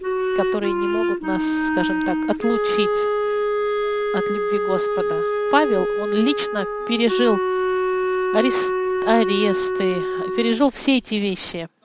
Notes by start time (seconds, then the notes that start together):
0.00 F#4
0.60 F4
1.19 D#4
2.39 G#4
7.06 F#4